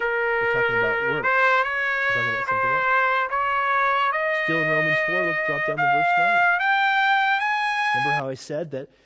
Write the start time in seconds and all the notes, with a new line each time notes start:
0.00 A#4
1.23 C5
1.63 C#5
2.47 C5
3.30 C#5
4.11 D#5
5.77 F5
6.59 G5
7.40 G#5